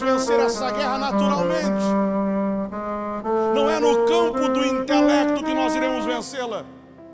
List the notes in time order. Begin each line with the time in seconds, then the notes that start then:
0.00 C4
0.26 A#3
0.53 G#3
1.10 G3
1.35 F3
1.61 G3
2.70 G#3
3.22 A3
3.79 A#3
4.31 C4
4.87 D4
5.40 D#4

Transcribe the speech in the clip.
vencer essa guerra naturalmente. Não é no campo do intelecto que nós iremos vencê-la.